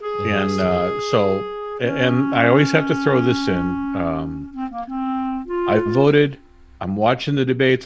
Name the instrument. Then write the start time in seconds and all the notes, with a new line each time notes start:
clarinet
0.00 G#4
1.82 C#4
4.53 C4
4.69 A#3
4.87 C4
5.45 F4